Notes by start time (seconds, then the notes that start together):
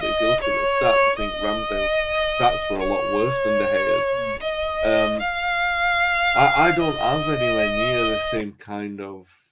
0.00 D#5
0.41 C#5
1.16 D#5
2.80 C#5
4.40 D#5
5.19 F5
6.79 D#5